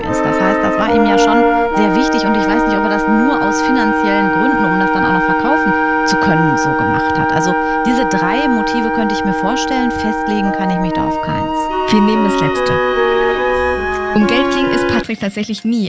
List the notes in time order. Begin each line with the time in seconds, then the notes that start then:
0.00 D#4 A4 D#5
0.06 C4
0.82 A#3 D4 A#4 F5
1.69 D#4 G5
3.33 D#3
10.43 D#4
10.89 A#5
11.69 F#4 D#5
12.13 C#4
12.53 B3 G#5
12.94 A#3
13.35 B3
13.76 G#3
14.18 C#4 F4 C#5
14.61 B4